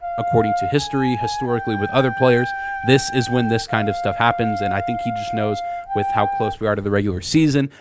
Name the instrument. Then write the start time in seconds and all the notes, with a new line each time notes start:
flute
0.00 F5
0.74 G#5
1.46 G5
3.67 F5
5.84 G5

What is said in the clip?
according to history, historically with other players, this is when this kind of stuff happens. And I think he just knows with how close we are to the regular season,